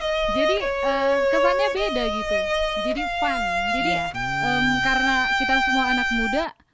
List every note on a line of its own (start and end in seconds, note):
0.00 0.59 D#5
0.59 1.76 C#5
1.76 2.94 D#5
2.96 4.13 F5
4.13 6.45 G5